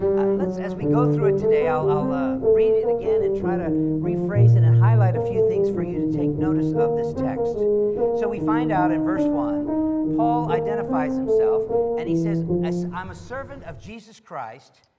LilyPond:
\new Staff \with { instrumentName = "tuba" } { \time 4/4 \tempo 4 = 149 g4 fis4 d4 g8 a8 | b8 g8 c'4 a4 ais8 a8 | g8 f8 dis4 f8. ais,4~ ais,16~ | ais,8. ais8 a8 g8 f8 dis8 d8 dis16~ |
dis8. ais4 c'8 ais8 gis4 ais16~ | ais8. dis4 dis'4 d'4~ d'16 | dis'4 dis4 ais4 c'4 | a4 ais4 e4 f4 | }